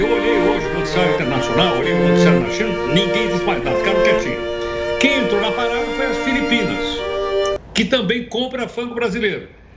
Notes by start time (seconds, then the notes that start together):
0.00 A#3 D4 F4 A#4
0.60 D#3 D#4 G4
0.91 A4 C5
1.22 A#3 F4 A#4 D5
1.80 F3 A4 C5
2.41 A#3 A#4 D5
3.63 A3 C5
4.21 A#3 A#4 D5
5.73 D4 F5
6.98 G4 D5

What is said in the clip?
Eu olhei hoje o noticiário internacional, olhei o noticiário na China, ninguém disse mais nada, ficaram quietinhos. Quem entrou na parada foi as Filipinas, que também compra frango brasileiro